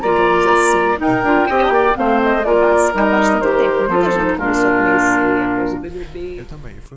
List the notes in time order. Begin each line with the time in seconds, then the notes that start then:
0.00 A#3 F4 D5 A#5
0.97 D#4 A#4 G5
1.23 D4 F4
1.48 C4 G4 D#5
1.69 A#3 D5
1.93 A3 C4 C5 F5
2.22 D#5
2.44 A#3 F4 A#4 D5
2.92 G3 D#4 D#5
3.41 D#3 G4 C5
3.87 F3 F4 A4
4.15 D#4
4.38 A#2 D4 F4 A#4